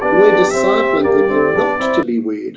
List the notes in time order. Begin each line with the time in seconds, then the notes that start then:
0.00 B3 D4 G4 D5
0.50 C4 E5
1.02 G3 A#3 D5
1.28 A3 C4
1.54 B3 D4
1.78 C4 E4 C5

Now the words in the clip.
We're discipling people not to be weird.